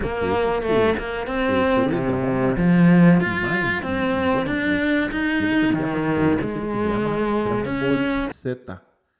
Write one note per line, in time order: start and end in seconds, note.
0.02 0.62 A#3
0.62 0.94 A3
0.98 1.26 A#3
1.26 1.90 C4
1.92 2.56 C3
2.57 3.20 F3
3.20 3.82 F4
3.82 4.46 C4
4.46 5.10 D4
5.11 5.73 D#4
5.73 6.37 D#3
6.41 7.65 G#3
7.65 8.28 C#4